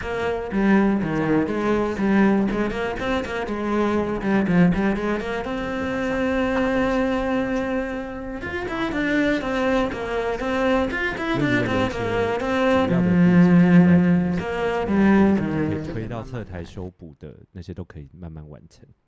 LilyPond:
\new Staff \with { instrumentName = "cello" } { \time 4/4 \tempo 4 = 121 ais4 g4 dis4 gis4 | g4 gis8 ais8 c'8 ais8 gis4~ | gis8 g8 f8 g8 gis8 ais8 c'4~ | c'1~ |
c'4 f'8 e'8 d'4 c'4 | ais4 c'4 f'8 e'8 d'8 c'8 | ais4 c'4 f2~ | f4 ais4 g4 dis4 | }